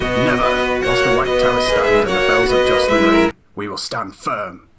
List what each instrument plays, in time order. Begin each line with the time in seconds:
0.00 cello B2, viola B3, violin F#4 D#5
0.40 cello B3, viola F#4, violin B4
0.80 cello A#3, violin C#5 F#5
1.24 cello B3, violin B4 D#5
1.67 cello A#3, viola G#4
1.83 cello G#3, violin E5
2.03 cello A#3, viola F#4, violin C#5 F#5
2.46 cello B3, violin B4 D#5
2.68 cello A#3
2.87 cello G#3, viola E4, violin E5
3.10 violin A#4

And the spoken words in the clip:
Never! Whilst the White Towers stand and the bells of Jocelyn ring, we will stand firm.